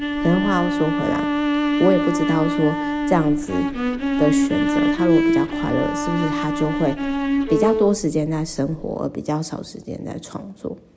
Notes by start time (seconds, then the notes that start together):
0.00 D4
3.49 C#4
3.74 B3
3.99 C#4
4.49 D4
4.97 E4
5.50 D4
6.96 C#4
7.47 A3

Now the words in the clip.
可是话又说回来，我也不知道说这样子的选择，他如果比较快乐，是不是他就会比较多时间在生活，而比较少时间在创作？